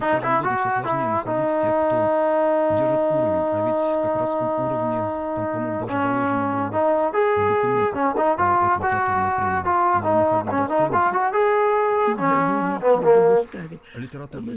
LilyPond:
\new Staff \with { instrumentName = "trombone" } { \time 4/4 \tempo 4 = 143 dis'8 e'8 fis'4 e'4 dis'4~ | dis'1~ | dis'1~ | dis'2 cis'2 |
dis'4 gis'2 cis'8 dis'8 | f'4 fis'2 f'4 | dis'4 cis'8 dis'8 f'8 fis'8 gis'4~ | gis'4 cis'4. b8 ais4 | }